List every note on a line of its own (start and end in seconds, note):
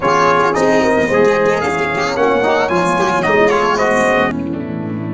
0.00 0.54 C#4
0.00 0.54 F4
0.00 0.82 G#4
0.00 0.53 C#5
0.53 1.09 C4
0.53 1.08 D#4
0.53 1.60 D#5
0.82 1.07 A#4
1.07 1.62 G#3
1.07 1.61 C5
1.13 2.16 G#4
1.60 2.16 C#4
1.60 3.75 C#5
1.60 2.15 F5
2.16 2.69 A#3
2.16 2.42 C#4
2.16 2.68 F#5
2.42 2.69 D#4
2.68 2.96 F3
2.68 3.23 F4
2.68 3.22 G#5
2.98 3.25 F#3
3.22 4.31 G#3
3.22 3.50 D#4
3.22 3.49 D#5
3.49 3.77 F4
3.49 3.76 C#5
3.75 4.31 F#4
3.75 4.30 C5
3.75 4.31 D#5